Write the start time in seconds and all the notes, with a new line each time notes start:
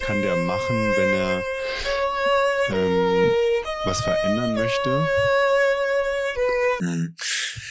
0.00 C5
1.83 C#5
2.71 A#4
3.64 D#5
4.56 C#5
6.35 B4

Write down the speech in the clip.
kann der machen, wenn er ähm, was verändern möchte? Hm.